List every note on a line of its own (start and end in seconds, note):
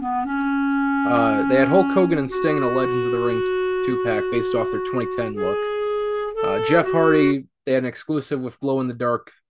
0.00 0.24 B3
0.24 2.27 C#4
2.28 5.33 F#4
5.33 6.34 G#4
6.34 6.82 A4
6.82 7.33 F#4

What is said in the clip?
uh, they had Hulk Hogan and Sting in a Legends of the Ring two pack based off their 2010 look. Uh, Jeff Hardy, they had an exclusive with glow in the dark